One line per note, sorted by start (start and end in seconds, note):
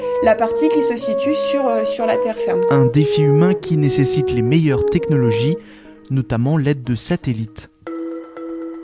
0.00 0.33 B4
0.34 1.00 A#4
1.00 1.98 C#5
1.98 2.31 B4
2.35 2.94 A#4
2.94 3.60 G#4
3.61 4.60 F#4
4.66 4.97 G#4
4.97 5.63 A#4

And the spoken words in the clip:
la partie qui se situe sur, euh, sur la terre ferme. Un défi humain qui nécessite les meilleures technologies, notamment l'aide de satellites.